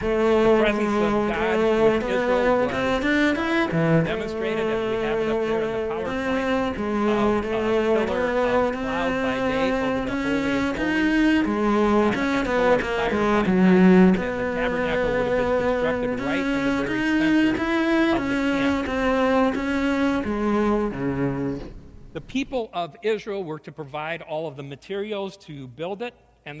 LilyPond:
\new Staff \with { instrumentName = "cello" } { \time 4/4 \tempo 4 = 89 a4 gis4 a4 b4 | c'8 d'8 e'8 e8 a2~ | a4 c'4 gis4 a4 | b4 c'2 cis'4 |
dis'4 gis4 cis'8 b8 ais8 gis8 | fis4 b2. | cis'4 dis'4 e'4 cis'4 | c'4 cis'4 gis4 cis4 | }